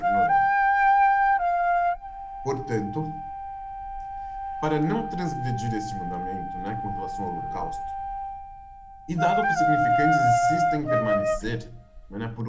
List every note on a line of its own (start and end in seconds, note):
0.00 0.28 F5
0.28 1.38 G5
1.38 1.93 F5
1.93 9.15 G5
9.17 9.43 F5
9.43 9.55 G5
9.55 10.80 F5
10.85 11.40 D#5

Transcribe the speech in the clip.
ignorar. Portanto, para não transgredir esse mandamento né, com relação ao holocausto, e dado que os significantes insistem em permanecer, né, por